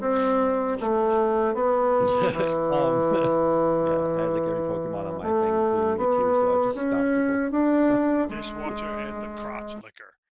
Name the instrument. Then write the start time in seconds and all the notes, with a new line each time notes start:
bassoon
0.00 C4
0.80 A3
1.54 B3
2.32 E3
5.22 A3
5.97 B3
6.74 C#4
7.51 D4
8.29 G#3